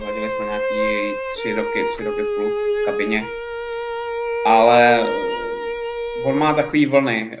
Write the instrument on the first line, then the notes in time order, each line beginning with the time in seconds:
violin
0.00 C5
1.36 A#4
1.99 G#4
3.20 A#4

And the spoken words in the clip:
zažili jsme nějaký tři roky, tři roky spolu v kabině, ale on má takový vlny.